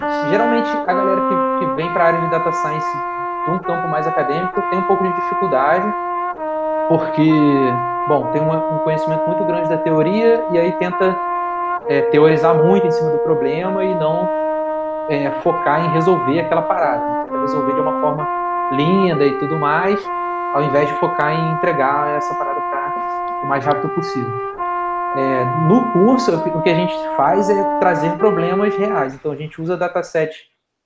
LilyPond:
\new Staff \with { instrumentName = "trombone" } { \time 4/4 \tempo 4 = 66 d'4 c'4 f'2 | fis'4 f'2 dis'4 | f'4 dis'2. | f'4 ais2 dis'4~ |
dis'4 f'4 dis'8 d'8 c'4 | f'4 g'4 f'2~ | f'2 g'4 f'4~ | f'4 dis'4 d'4 g'4 | }